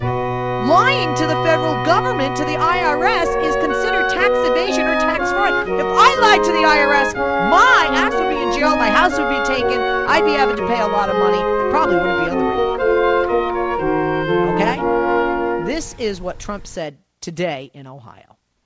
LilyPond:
<<
  \new Staff \with { instrumentName = "oboe" } { \time 4/4 \tempo 4 = 122 dis''1~ | dis''2~ dis''8 cis''4 fis''8~ | fis''8 dis''4 gis''4 f''4 dis''8~ | dis''4. gis''4 f''4.~ |
f''8 fis''8 ais''8 gis''4 f''4 fis''8~ | fis''8 f''4 dis''2~ dis''8 | f''4 dis''4 f''4 dis''8 cis''8 | c''2 ais'2 | }
  \new Staff \with { instrumentName = "flute" } { \time 4/4 b'1~ | b'2~ b'8 cis''4.~ | cis''8 b'4 dis''4 cis''8 gis'8 ais'8~ | ais'8 c''2 gis'4 cis''8~ |
cis''4. dis''4 cis''4.~ | cis''2~ cis''8 c''4.~ | c''8 ais'8 a'8 ais'8 c''4 ais'4~ | ais'4 a'4 f'2 | }
  \new Staff \with { instrumentName = "saxophone" } { \time 4/4 fis'1~ | fis'1~ | fis'2 dis'8 f'4 fis'8~ | fis'8 dis'2 cis'4 gis'8~ |
gis'8 fis'8 f'8 dis'4 gis'4 fis'8~ | fis'8 gis'4 ais'4 gis'4 fis'8 | f'4 fis'4 f'2 | fis'4 f'8 dis'8 cis'2 | }
  \new Staff \with { instrumentName = "tuba" } { \time 4/4 b,1~ | b,4. b4 ais4.~ | ais8 b4 c'4 cis'4 fis8~ | fis8 gis2 cis'4. |
c'8 ais4 c'4 cis'4 ais8~ | ais8 gis4 fis4 gis4. | cis'4 c'8 ais8 a4 ais4 | dis4 f4 ais2 | }
>>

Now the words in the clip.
Lying to the federal government, to the IRS, is considered tax evasion or tax fraud. If I lied to the IRS, my ass would be in jail, my house would be taken, I'd be having to pay a lot of money, I probably wouldn't be on the radio. Okay? This is what Trump said today in Ohio